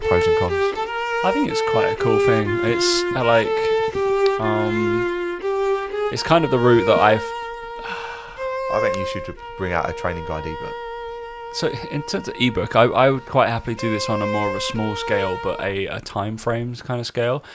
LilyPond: \new Staff \with { instrumentName = "violin" } { \time 4/4 \tempo 4 = 122 a'4 g'8 a'16 ais'4~ ais'16 a'4 | g'4 f'4. ais'8 a'4 | g'4 f'2 g'4 | gis'8 ais'2.~ ais'8~ |
ais'4 c''2 ais'4~ | ais'1~ | ais'1 | c''2 ais'2 | }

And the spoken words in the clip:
Pros and cons. I think it's quite a cool thing. It's uh, like, um, it's kind of the route that I've. I think you should bring out a training guide ebook. So in terms of ebook, I, I would quite happily do this on a more of a small scale, but a, a time frames kind of scale.